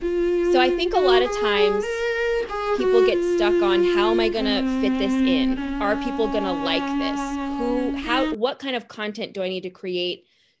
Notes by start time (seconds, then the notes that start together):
0.02 F4
0.92 F#4
1.24 G#4
1.82 A#4
2.49 G#4
2.79 F#4
3.10 F4
4.36 C4
5.56 C#4
8.04 D#4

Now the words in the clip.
so I think a lot of times people get stuck on how am i going to fit this in? Are people going to like this? Who how what kind of content do i need to create